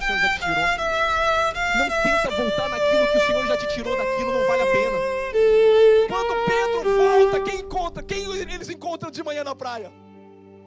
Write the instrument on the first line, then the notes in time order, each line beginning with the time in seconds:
violin
0.00 G5
0.41 F5
0.78 E5
1.54 F5
1.89 E5
2.30 D5
3.85 C5
5.32 A4
6.09 A#4
6.82 G4